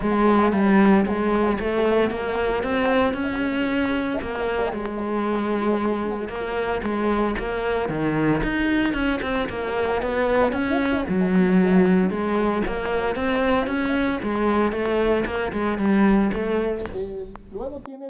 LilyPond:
\new Staff \with { instrumentName = "cello" } { \time 4/4 \tempo 4 = 114 gis4 g4 gis4 a4 | ais4 c'4 cis'2 | ais4 gis2. | ais4 gis4 ais4 dis4 |
dis'4 cis'8 c'8 ais4 b4 | cis'4 fis2 gis4 | ais4 c'4 cis'4 gis4 | a4 ais8 gis8 g4 a4 | }